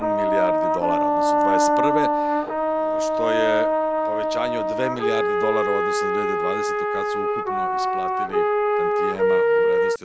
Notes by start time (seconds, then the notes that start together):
0.00 D#4
0.80 D4
2.48 D#4
4.99 G#4
7.45 F#4
8.31 G#4
9.17 A#4